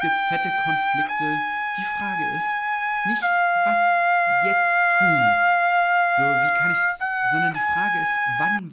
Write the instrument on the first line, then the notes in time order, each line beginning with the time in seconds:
trumpet
0.00 G5
1.08 G#5
3.21 F5
6.99 F#5
7.54 G#5